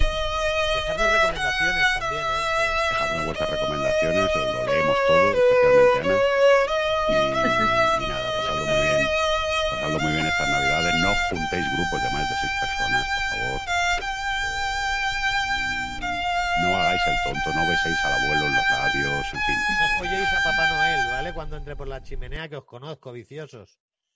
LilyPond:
\new Staff \with { instrumentName = "violin" } { \time 4/4 \tempo 4 = 90 dis''4. e''8 fis''4 e''4~ | e''4 dis''2 cis''4 | b'4 cis''4 dis''4 e''4 | dis''2. f''4~ |
f''4 g''2.~ | g''8 f''8 g''2. | f''2 g''2~ | g''4 gis''4 g''2 | }